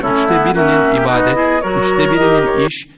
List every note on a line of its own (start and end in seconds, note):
0.00 0.54 A3
0.00 0.28 C#4
0.00 0.54 E4
0.00 0.27 C#5
0.27 0.53 B3
0.27 0.54 F#5
0.53 1.08 A#3
0.53 1.07 C#4
0.53 0.94 F#4
0.53 1.07 E5
0.94 1.07 G4
1.07 1.62 B3
1.07 1.33 D#4
1.07 1.34 F#4
1.07 1.61 D#5
1.33 1.60 E4
1.33 1.62 G#4
1.61 2.16 F#3
1.61 2.17 F#4
1.61 2.68 A#4
1.61 2.15 C#5
2.15 2.68 D#3
2.15 2.68 G4
2.15 2.42 D#5
2.45 2.68 C#5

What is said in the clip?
üçte birinin ibadet, üçte birinin iş